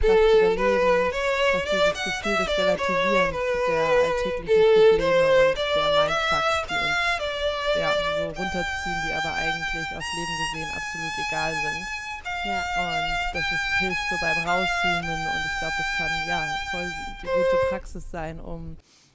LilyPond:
\new Staff \with { instrumentName = "violin" } { \time 4/4 \tempo 4 = 108 a'4 b'4 cis''4 d''8 fis''8 | e''8 d''8 cis''4 b'2 | a'4 c''4 d''4 e''4 | f''4 d''2 g''4~ |
g''2 ais''4 gis''4~ | gis''2 f''2 | g''4 gis''4 f''4 g''4~ | g''2. c''4 | }